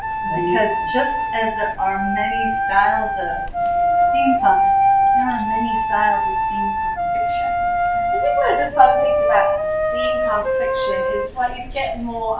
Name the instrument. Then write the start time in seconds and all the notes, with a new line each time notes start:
flute
0.00 A5
1.75 G5
3.52 F5
4.37 G5
5.24 A5
6.95 F5
8.72 D5
9.56 D#5
10.44 C5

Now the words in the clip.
reads. Because just as there are many styles of steampunks, there are many styles of steampunk fiction. I think one of the fun things about steampunk fiction is what you get more